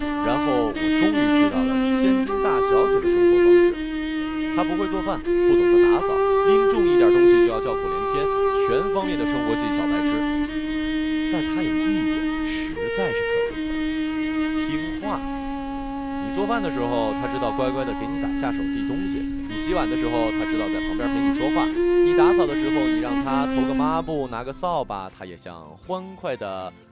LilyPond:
\new Staff \with { instrumentName = "viola" } { \time 4/4 \tempo 4 = 80 d'4 dis'8 d'8 c'4 g'4 | f'4 dis'2 f'4 | g'4 f'4 g'2 | d'2 dis'2~ |
dis'4 ais'4 dis'2 | cis'1~ | cis'2 dis'2 | cis'8 dis'8 f'4 dis'8. cis'16 c'4 | }